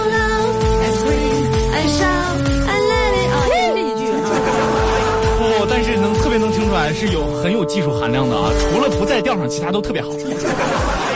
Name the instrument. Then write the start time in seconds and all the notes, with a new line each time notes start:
bassoon
0.00 A3
1.79 D4
2.26 C#4
2.69 B3
3.56 A3
7.15 D3